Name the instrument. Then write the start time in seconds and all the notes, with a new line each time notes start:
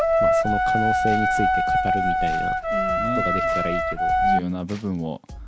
flute
0.00 E5
0.43 F#5
2.62 E5
3.96 F#5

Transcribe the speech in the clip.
まあ、その可能性について語るみたいなことができたらいいけど。重要な部分を